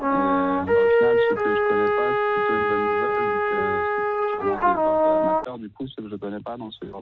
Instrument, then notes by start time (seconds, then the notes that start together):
trombone
0.00 C#4
0.67 A#4
1.35 G#4
4.40 G4
4.61 F4
4.75 D#4